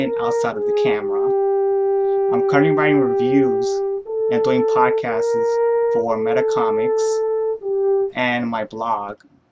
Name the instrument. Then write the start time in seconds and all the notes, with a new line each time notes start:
horn
0.00 A#4
0.51 G#4
0.99 G4
4.05 A4
5.05 A#4
6.08 A4
7.61 G4